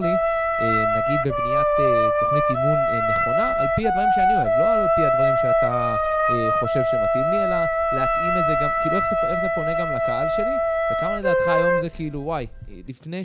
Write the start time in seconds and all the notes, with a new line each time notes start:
0.00 E5
1.29 D5
2.53 E5
3.82 F#5
4.44 E5
5.69 D#5
6.63 E5
11.22 C5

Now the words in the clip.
לי, נגיד בבניית אה, תוכנית אימון אה, נכונה, על פי הדברים שאני אוהב, לא על פי הדברים שאתה אה, חושב שמתאים לי, אלא להתאים את זה גם, כאילו איך זה, איך זה פונה גם לקהל שלי, וכמה לדעתך היום זה כאילו, וואי, לפני